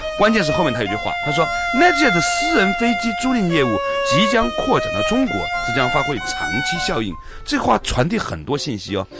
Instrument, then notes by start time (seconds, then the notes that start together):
violin
0.00 D#5
0.85 F5
3.49 C#5
4.37 D#5
5.26 F5
6.16 F#5